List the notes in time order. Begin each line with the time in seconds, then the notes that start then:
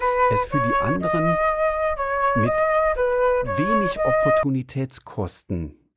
0.00 B4
0.51 C#5
1.00 D#5
1.96 C#5
2.45 D#5
2.96 B4
3.45 C#5
3.96 D#5